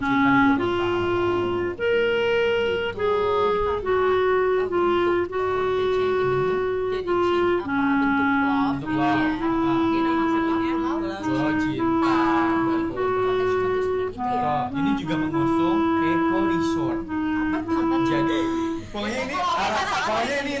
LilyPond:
\new Staff \with { instrumentName = "clarinet" } { \time 4/4 \tempo 4 = 102 cis'4 f'2 ais'4~ | ais'4 gis'4. fis'4. | f'4 fis'2. | f'4 cis'2 dis'4 |
e'2. dis'4 | e'2 fis'2 | b4 cis'8 dis'8 e'2~ | e'4 dis'4 e'2 | }